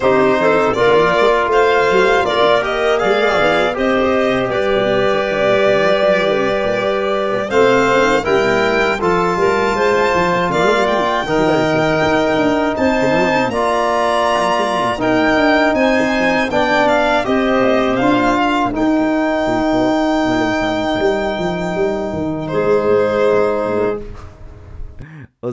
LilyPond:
<<
  \new Staff \with { instrumentName = "violin" } { \time 4/4 \tempo 4 = 80 c''4 d''4 f''4 d''8 dis''8 | f''4 dis''4 d''2~ | d''2 f''4 g''4 | a''2 f''8 g''4.~ |
g''4 a''4 ais''2 | g''4 gis''4 g''8 f''8 dis''4 | f''4 g''2.~ | g''2 c''2 | }
  \new Staff \with { instrumentName = "clarinet" } { \time 4/4 g'8 a'8 ais'4 c''4 ais'4 | d''4 c''4 b'2~ | b'2 c''4 ais'4 | a'8 ais'8 c''4 d''4 ais'4~ |
ais'4 c''4 d''2 | ais'4 c''4 d''4 c''4~ | c''8 ais'2.~ ais'8~ | ais'2 gis'2 | }
  \new Staff \with { instrumentName = "trombone" } { \time 4/4 dis'4 f'2~ f'8 g'8 | gis'4 g'2.~ | g'2 c'4 e'4 | f'2. dis'4~ |
dis'2 f'2 | dis'2 d'4 g'4 | f'4 dis'2.~ | dis'1 | }
  \new Staff \with { instrumentName = "tuba" } { \time 4/4 c'4 ais4 a4 ais4~ | ais8 b8 c'4 g2~ | g2 a4 g4 | f8 g8 gis8 f8 ais4 dis4 |
dis'8 d'8 c'4 ais2 | dis'8 d'8 c'4 b4 c'4 | d'4 dis'2. | g8 f8 g8 dis8 gis2 | }
>>